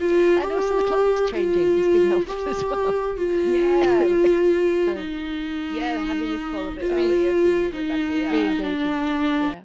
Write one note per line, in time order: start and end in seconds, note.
0.00 0.41 F4
0.41 1.32 G4
1.34 2.25 F4
2.27 3.17 G4
3.17 4.95 F4
4.95 6.77 D#4
6.81 7.71 F4
7.72 8.62 D#4
8.62 9.53 D4